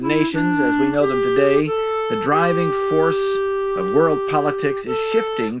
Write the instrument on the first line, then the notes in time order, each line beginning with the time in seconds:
clarinet
0.00 E4
0.31 D4
0.99 G4
1.64 A4
2.31 G4
4.85 A4